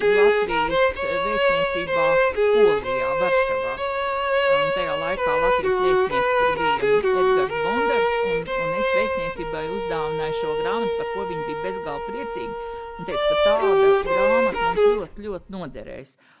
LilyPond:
\new Staff \with { instrumentName = "violin" } { \time 4/4 \tempo 4 = 128 gis'4 ais'8 c''8 cis''2 | c''4 gis'4 c''2 | cis''2. b'4 | fis'4 b'4 ais'8 gis'8 fis'4 |
ais'2 c''2 | ais'1~ | ais'1 | d''4 g'4 c''4 ais'8 gis'8 | }